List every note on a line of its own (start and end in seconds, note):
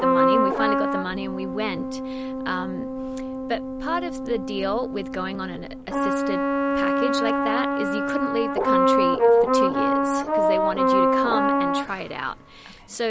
0.00 0.54 C4
0.55 1.05 C#4
1.05 5.90 C4
5.90 8.60 C#4
8.64 9.17 C4
9.17 9.44 A#3
9.45 9.71 C4
9.71 10.26 C#4
10.26 10.75 D#4
10.75 11.29 C4
11.32 11.86 C#4